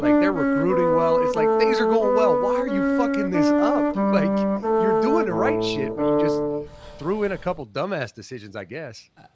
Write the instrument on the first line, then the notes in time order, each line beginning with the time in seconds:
bassoon
0.00 D4
0.33 C#4
0.67 B3
1.33 A3
1.99 B3
2.65 C#4
3.31 D4
3.94 G3
4.61 A3
5.27 A2
5.96 D3